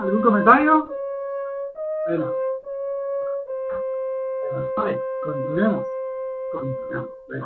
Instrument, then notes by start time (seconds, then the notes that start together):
horn
0.00 C5
0.87 C#5
1.75 D#5
2.17 C5
2.63 C#5
3.46 C5